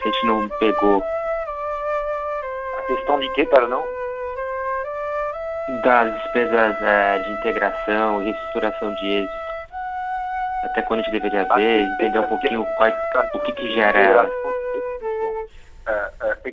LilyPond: \new Staff \with { instrumentName = "flute" } { \time 4/4 \tempo 4 = 124 c''4 d''4 e''4 d''4~ | d''4 c''2 b'4~ | b'4 c''4 d''4 e''4~ | e''1~ |
e''1 | fis''2~ fis''8 e''8 fis''4~ | fis''2 e''4. d''8 | cis''4 b'2 a'4 | }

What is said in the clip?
que a gente não pegou. A questão de quê, perdão? Das despesas é, de integração e reestruturação de êxito. Até quando a gente deveria ver, entender um pouquinho qual, o que, que gera. É, é, é